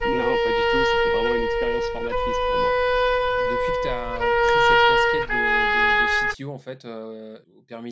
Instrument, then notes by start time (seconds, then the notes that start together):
oboe
0.00 A#4
2.10 B4
4.19 A#4
5.29 G#4